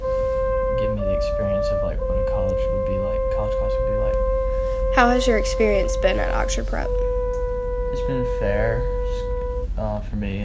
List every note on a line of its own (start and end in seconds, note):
0.00 0.97 C5
0.98 1.94 D5
1.98 6.80 C5
6.80 9.68 B4